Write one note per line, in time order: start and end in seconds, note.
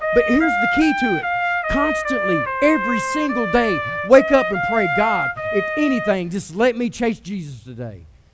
0.00 0.40 D#5
0.40 0.81 F5
0.81 1.22 G5
1.22 1.63 F5
1.63 2.04 D#5
2.04 2.46 D5
2.46 3.28 C5
3.28 4.11 D5
4.14 4.53 D#5
4.53 5.35 F5
5.35 6.18 D#5